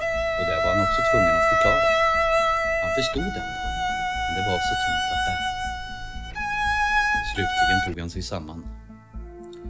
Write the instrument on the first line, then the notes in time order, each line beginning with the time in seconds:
violin
0.00 E5
3.16 F#5
6.34 G#5
7.35 F#5